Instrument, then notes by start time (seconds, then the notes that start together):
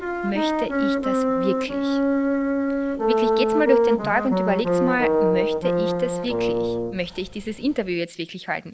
bassoon
0.00 F4
0.34 D#4
0.68 C#4
1.01 C4
1.67 C#4
2.98 A3
3.64 A#3
3.97 G#3
4.29 F#3
4.63 F3
4.97 D#3
5.61 F3
6.28 A#2